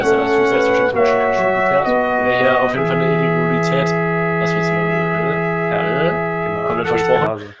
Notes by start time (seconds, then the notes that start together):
0.00 A3 C#4 A4 F#5
0.50 B4
0.92 A#3 F#4 C#5 E5
1.37 F#3
1.84 B3 B4 D#5
2.75 E3 G#4 E5
6.83 A4 F#5